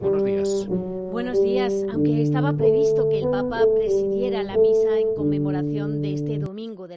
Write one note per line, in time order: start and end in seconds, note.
0.01 0.66 G3
0.69 1.31 F#3
1.31 1.93 G3
1.93 2.58 D3
2.59 3.21 A3
3.21 3.53 B3
3.57 3.85 A3
3.85 4.50 G3
4.52 5.17 A3
5.17 6.46 D3